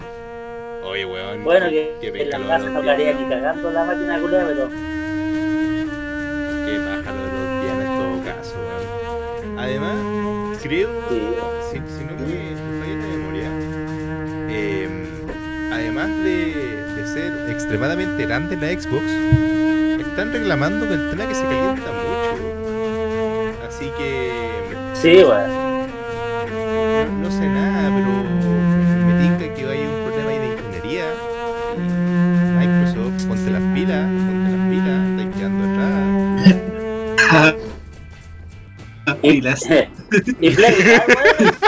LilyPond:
\new Staff \with { instrumentName = "cello" } { \time 4/4 \tempo 4 = 51 ais2 c'4 d'4 | dis'4 d'4 c'4 ais4 | gis4 ais4 dis2~ | dis4 dis'4 d'2 |
dis'4 d'4 c'8 ais8 a4 | ais4 c'4 ais8 a8 g4 | f4 a4 ais4 f4 | fis2 g4 a4 | }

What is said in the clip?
Oye, weón. Bueno, que en la los no caería Diana. ni cagando la máquina culea, pero Qué paja lo de los Diana en todo caso, weón. Además, creo, sí. si, si no me, me falla la memoria, eh, además de, de ser extremadamente grande la Xbox, están reclamando que el tema que se calienta mucho. Así que Sí, weón. No, no sé nada, pero me, me tinca que hay un problema ahí de ingeniería. Y Microsoft, ponte las pilas, ponte las pilas, estáis quedando atrás. Y Play, ah.